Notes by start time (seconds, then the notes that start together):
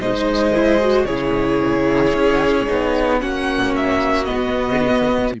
0.00 G#3 D#4 C5 D#5
0.53 E4
0.80 F#4
1.05 C#3 E4 G#4 C#5
2.14 C#4
2.66 B3 D#4
3.19 A#3 C#4 F#4 F#5
3.75 E5
4.24 B3 D#5
4.31 B3